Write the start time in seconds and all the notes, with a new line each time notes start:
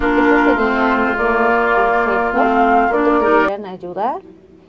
0.00 A#3 D4 F4 A#4
0.54 A3 C4 C5
1.16 A#3 D5
2.32 A3 C4 F5
2.88 A#3 D4 D5
3.20 D#4 A#4